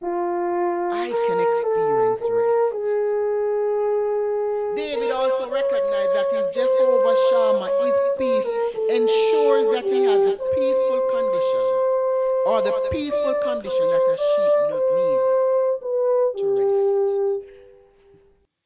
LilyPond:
\new Staff \with { instrumentName = "horn" } { \time 4/4 \tempo 4 = 110 f'2 ais'4 a'4 | ais'4 gis'2.~ | gis'4 ais'8 c''8 cis''2 | c''2 cis''4 c''8 ais'8 |
a'2 g'4 c''4~ | c''1 | d''4 c''4 d''4 c''4~ | c''4 b'4 g'2 | }